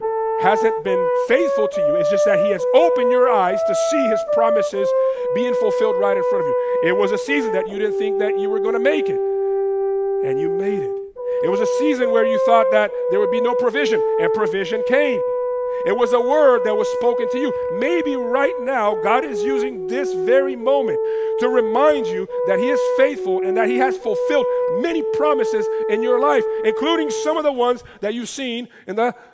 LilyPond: \new Staff \with { instrumentName = "horn" } { \time 4/4 \tempo 4 = 70 a'4 b'8 cis''8 d''4 b'4 | e''4 d''8 c''8 b'2~ | b'8 a'8 g'2.~ | g'4 b'4 c''4 b'4 |
a'4 b'2.~ | b'2 a'8 gis'8 fis'4 | a'2 b'4 fis'4 | b'4 a'2. | }